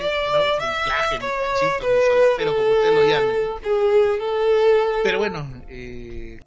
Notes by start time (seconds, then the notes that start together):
0.00 D5
0.59 E5
1.20 C#5
1.82 B4
2.38 A4
3.63 G#4
4.19 A4